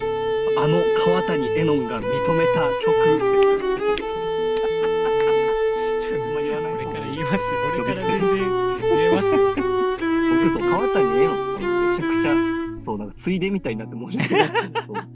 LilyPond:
\new Staff \with { instrumentName = "violin" } { \time 4/4 \tempo 4 = 150 a'1~ | a'4 b'2 a'4 | g'4 fis'8 gis'8 a'2~ | a'1~ |
a'2 b'2 | a'8 g'8 fis'4 a'4 g'4 | fis'4 e'4. f'8 g'4~ | g'4 f'4 e'2 | }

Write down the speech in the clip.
あの川谷絵音が認めた曲ですか。そ あんま言わない俺から言いますよ。俺から全然言えますよ。僕そう、川谷絵音さんもめちゃくちゃ、そう、なんかついでみたいになって申し訳ない